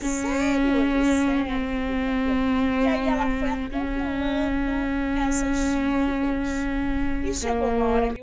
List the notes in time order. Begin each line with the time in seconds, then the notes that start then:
0.02 C#4
1.48 C4
3.70 C#4
7.41 A#3